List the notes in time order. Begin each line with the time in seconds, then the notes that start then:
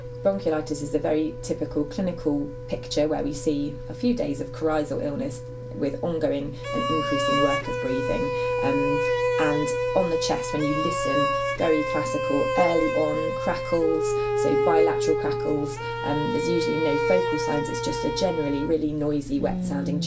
0.00 B4
6.64 C#5
7.64 B4
10.59 C#5
11.59 C5
13.79 G#4
15.76 A#4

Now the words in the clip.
bronchiolitis is a very typical clinical picture where we see a few days of coryzal illness with ongoing and increasing work of breathing. Um, and on the chest, when you listen, very classical early on crackles, so bilateral crackles. Um, there's usually no focal signs, it's just a generally really noisy, wet sounding Mm.